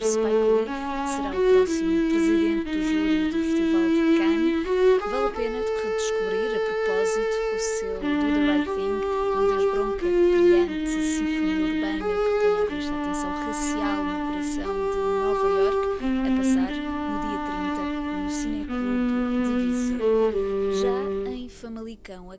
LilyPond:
\new Staff \with { instrumentName = "viola" } { \time 4/4 \tempo 4 = 90 a4 cis'4 fis'8 e'4. | dis'4 e'2 fis'8 gis'8 | a'1 | d'4 g'2 f'4 |
dis'2 gis'4 d'4~ | d'2 g'2 | c'4 d'2. | b2 a8 g4. | }